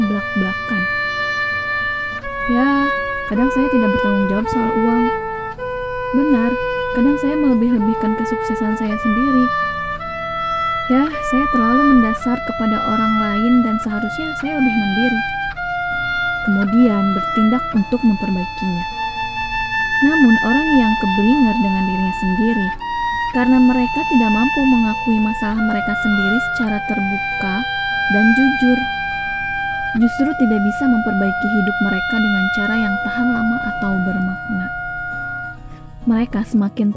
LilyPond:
\new Staff \with { instrumentName = "oboe" } { \time 4/4 \tempo 4 = 54 d''2 cis''4 b'4 | a'4 b'2 a'4 | d''4 e''4 d''4 e''4~ | e''8 f''8 g''4 f''4 e''4 |
a''1~ | a''8 ais''8 a''2 f''4 | g''2. f''4~ | f''1 | }